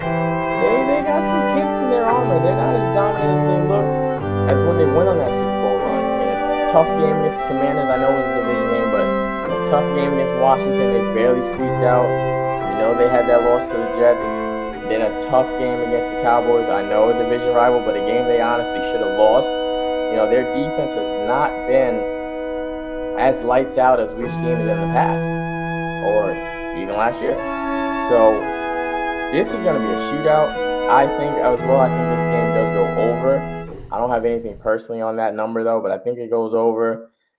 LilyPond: <<
  \new Staff \with { instrumentName = "violin" } { \time 4/4 \tempo 4 = 57 c''4 b'8 a'2~ a'8 | g'4 d''2 e''4~ | e''4 d''2 c''4 | e''4 fis''2.~ |
fis''1~ | fis''2. gis''4~ | gis''2 a''4 gis''4 | fis''2 e''2 | }
  \new Staff \with { instrumentName = "flute" } { \time 4/4 g'2. fis'4 | d'4 g'2. | c''2 b'4 g'4~ | g'4 c''4 b'2~ |
b'1~ | b'1~ | b'2 cis''4 gis'4 | cis''4 b'8 a'8 gis'2 | }
  \new Staff \with { instrumentName = "horn" } { \time 4/4 e'4 d'4 e'4 d'8 c'8 | b4. c'8 d'8 b8 c'4~ | c'4 a'4 g'8 f'8 e'4~ | e'2 dis'2~ |
dis'1~ | dis'2. e'4~ | e'1~ | e'4 dis'4 b2 | }
  \new Staff \with { instrumentName = "double bass" } { \time 4/4 e8 fis8 g4 c4 d4 | g,4 g8 a8 b8 g8 c'8 b8 | a8 g8 f4 g4 c4 | c'4 b8 a8 b2~ |
b1~ | b2. e4~ | e4 e'8 dis'8 cis'4 b4 | a4 b4 e2 | }
>>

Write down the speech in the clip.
They they got some kinks in their armor. They're not as dominant as they look as when they went on that Super Bowl run. I mean, a tough game against the Commanders. I know it was a division game, but a tough game against Washington. They barely squeaked out. We know they had that loss to the Jets. Then a tough game against the Cowboys. I know a division rival, but a game they honestly should have lost. You know, their defense has not been as lights out as we've seen it in the past or even last year. So this is going to be a shootout. I think as well. I think this game does go over. I don't have anything personally on that number though, but I think it goes over.